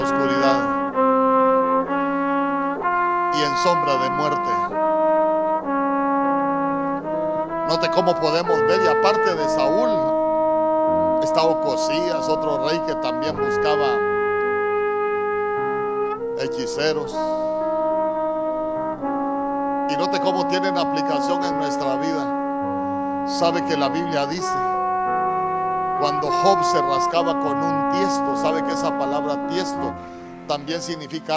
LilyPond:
\new Staff \with { instrumentName = "trombone" } { \time 4/4 \tempo 4 = 64 cis'4 c'4 cis'4 f'4~ | f'4 dis'4 cis'4. dis'8 | e'4 a'4 dis'2~ | dis'2~ dis'16 gis'4.~ gis'16~ |
gis'4~ gis'16 ais'4 dis'4.~ dis'16~ | dis'16 cis'2.~ cis'8.~ | cis'2 fis'2 | f'4 cis'2. | }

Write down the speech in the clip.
oscuridad y en sombra de muerte. Note cómo podemos ver, y aparte de Saúl, está Ocosías, otro rey que también buscaba hechiceros. Y note cómo tienen aplicación en nuestra vida. Sabe que la Biblia dice, cuando Job se rascaba con un tiesto, sabe que esa palabra tiesto también significa